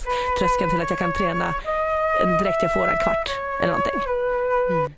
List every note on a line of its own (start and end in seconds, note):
0.04 0.80 B4
0.80 1.61 C#5
1.64 2.44 D#5
2.44 3.25 E5
3.26 4.06 C#5
4.06 4.87 B4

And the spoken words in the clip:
tröskeln till att jag kan träna direkt jag får en kvart eller någonting. Mm.